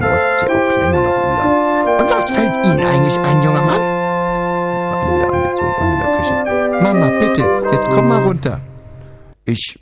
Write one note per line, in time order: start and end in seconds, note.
0.00 0.46 A3
0.00 0.48 A4
0.00 1.39 C5
0.00 0.47 F5
0.47 0.90 E4
0.47 0.94 G4
0.47 0.92 G5
0.90 1.36 F4
0.90 2.31 F4
0.90 1.85 A5
1.39 1.84 D4
1.39 2.31 D5
1.84 2.27 A#3
1.84 2.78 G5
2.27 2.73 C4
2.27 2.77 E4
2.27 6.01 C5
2.76 5.06 F3
2.76 6.47 F4
2.76 5.32 A5
5.06 5.75 F4
5.32 5.55 G5
5.57 6.45 A5
5.79 6.02 E4
6.01 6.25 D4
6.01 7.15 D5
6.25 6.48 C4
6.45 6.93 B3
6.45 7.38 G4
6.45 6.68 G5
6.72 6.93 F5
6.93 7.39 C4
6.93 7.38 D#5
7.15 7.38 C5
7.38 7.86 G3
7.38 7.61 F4
7.38 7.86 B4
7.38 7.61 D5
7.64 8.33 D#4
7.64 8.33 C5
7.86 8.32 C3
7.86 8.33 G4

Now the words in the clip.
motzt sie auch Lenny noch übel an. Und was fällt Ihnen eigentlich ein, junger Mann? Alle wieder angezogen und in der Küche. Mama, bitte, jetzt komm mal runter. Ich,